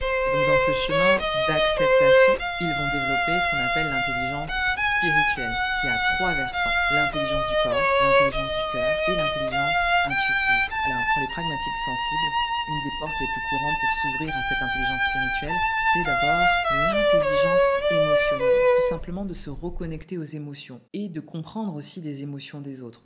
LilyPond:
\new Staff \with { instrumentName = "violin" } { \time 4/4 \tempo 4 = 101 c''4. cis''8 dis''4 c''4 | f''2.~ f''8 fis''8 | gis''4 fis''2 f''4 | dis''4 cis''4 dis''2 |
f''4 g''4 a''4 ais''4~ | ais''2 a''2 | g''2 a''4 f''4 | e''8 d''8 cis''4 d''4 b'4 | }